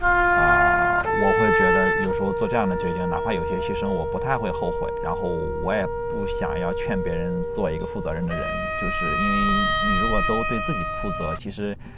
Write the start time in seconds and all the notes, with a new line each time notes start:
0.00 F4
1.04 A4
2.07 A#4
8.29 D#5